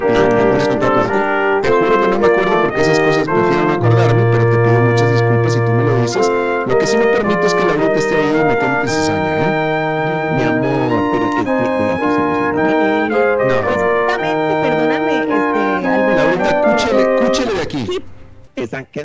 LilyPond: <<
  \new Staff \with { instrumentName = "trumpet" } { \time 4/4 \tempo 4 = 110 g'4. a'8 ais'4 c''4 | d''4 dis''4 c''4 d''4~ | d''2.~ d''16 f''8.~ | f''16 dis''4 d''4 dis''4 f''8.~ |
f''16 g''2.~ g''16 gis''8 | ais''4 gis''2 g''4 | f''8 dis''8 d''4 g''2 | gis''8 g''8 gis''4 g''8 f''8 dis''4 | }
  \new Staff \with { instrumentName = "horn" } { \time 4/4 d'2 g'4 f'4~ | f'4 g'4 f'2~ | f'1~ | f'16 ais'4 gis'4 ais'4.~ ais'16~ |
ais'1~ | ais'4 c''4 ais'2 | c''4 ais'2.~ | ais'4 c''4 d''4 c''4 | }
  \new Staff \with { instrumentName = "trombone" } { \time 4/4 ais4. c'8 d'4 c'4 | ais8 a8 ais4 a4 ais4~ | ais2.~ ais16 c'8.~ | c'16 ais4 f'4 dis'4. d'16~ |
d'16 dis'2.~ dis'8. | f'4 dis'4 f'4 dis'4 | gis'8 g'8 f'4 dis'2 | f'4 dis'4 d'4 g'4 | }
  \new Staff \with { instrumentName = "tuba" } { \time 4/4 g2. a4 | ais4 dis4 f4 ais,4~ | ais,2.~ ais,16 a8.~ | a16 g4 f4 g4 ais8.~ |
ais16 dis2~ dis8. dis'4 | d'4 c'4 d'4 dis'4 | gis4 ais4 dis4 dis'4 | d'4 c'4 b4 c'4 | }
>>